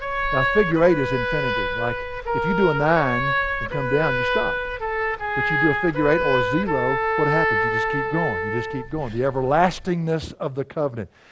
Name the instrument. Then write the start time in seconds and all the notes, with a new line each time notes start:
oboe
0.00 C#5
0.74 B4
2.25 A#4
2.94 C#5
3.70 B4
4.79 A4
5.19 G#4
5.94 B4
6.66 A4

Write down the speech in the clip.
Now, figure eight is infinity. Like if you do a nine and come down, you stop. But you do a figure eight or a zero, what happens? You just keep going. You just keep going. The everlastingness of the covenant.